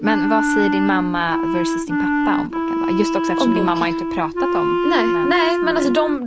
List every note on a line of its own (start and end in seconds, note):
0.00 1.22 D4
1.28 1.86 E4
1.86 2.47 D4
2.50 4.33 E4
4.33 6.16 F4